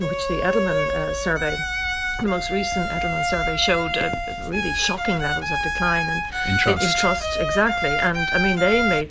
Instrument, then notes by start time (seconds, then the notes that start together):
violin
0.00 C#5
1.35 F#5
2.27 F5
4.51 G#5
4.97 F5
5.19 F#5
5.41 G#5
6.31 F#5
6.75 F5
7.21 D#5
7.66 F5
8.14 G5
8.57 F5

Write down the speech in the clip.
in which the Edelman uh, survey the most recent Edelman survey showed uh, really shocking levels of decline in, in trust. In, in, trust, exactly. And I mean, they made